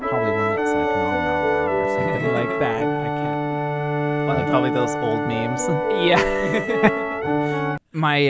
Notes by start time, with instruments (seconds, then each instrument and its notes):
0.00 tuba C#4, trombone E4, horn A4, trumpet E5
0.55 trombone D4, tuba D4, trumpet F#5
0.82 tuba C#4
1.11 tuba B3, horn B4
1.41 tuba A3
1.67 tuba G3, trumpet E5
2.20 tuba A3, trombone C#4, horn A4
2.77 tuba D3, trombone D4, trumpet F#5
4.42 tuba D4
5.29 tuba C#4
5.56 tuba B3, horn B4
5.83 tuba A3
6.12 tuba G3, trumpet E5
6.64 tuba A3, trombone C#4, horn A4
7.21 tuba D3, trombone D4, trumpet F#5
7.50 trombone C#4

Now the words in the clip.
probably one that's, like, nom nom nom or something like that. I can't One of Like- probably those old memes. Yeah. my